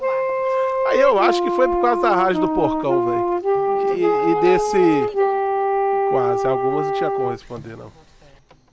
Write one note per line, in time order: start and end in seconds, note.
0.00 1.13 C5
1.14 2.27 F4
2.30 2.85 D#4
2.85 3.40 F4
3.40 3.97 G4
3.97 5.10 G#4
5.11 7.37 G4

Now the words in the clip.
marketing. Aí eu acho que foi por causa da rádio do Porcão, velho. Muito E- e mandava- desse- Você todo mundo? Quase. Algumas não tinha como responder, não.